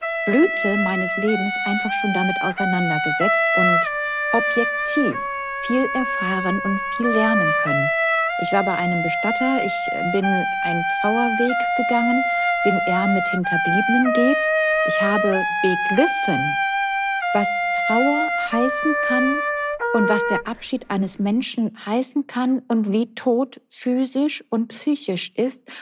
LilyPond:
\new Staff \with { instrumentName = "trumpet" } { \time 4/4 \tempo 4 = 94 e''2 fis''4 g''4 | fis''4 e''4 d''2 | cis''2. d''4 | e''4 f''2. |
g''2 f''2~ | f''4 g''4 dis''2 | gis''4 g''2 f''4~ | f''4 d''2 ais'4 | }